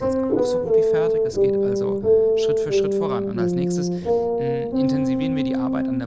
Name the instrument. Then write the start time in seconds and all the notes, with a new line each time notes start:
tuba
0.00 C4
0.36 B3
0.65 A3
1.35 G3
2.03 A3
2.68 G3
3.35 F3
4.05 A#3
4.72 C4